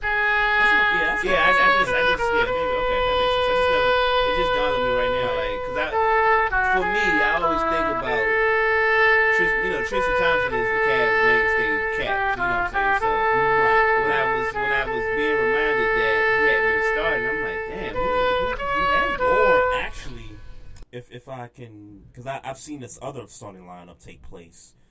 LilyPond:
\new Staff \with { instrumentName = "oboe" } { \time 4/4 \tempo 4 = 97 gis'2 cis''4 b'8 ais'8 | b'1~ | b'4. a'4 fis'8 gis'4 | e'4 a'2. |
b'4 a'2~ a'8 g'8 | f'8 g'8 a'2~ a'8 gis'8 | a'1~ | a'4 b'4 cis''4 b'4 | }